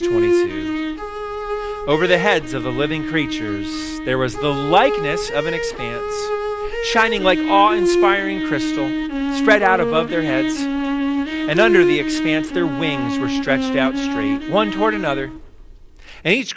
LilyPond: \new Staff \with { instrumentName = "viola" } { \time 4/4 \tempo 4 = 125 f'4 dis'4 gis'2 | ais'4 dis'2.~ | dis'4 gis'2 ais'4 | gis'2 ais'4 dis'4 |
f'4 dis'2 cis'4 | ais4 dis'4 cis'4. dis'8 | f'4 dis'4 cis'2 | c'4 cis'4 dis'2 | }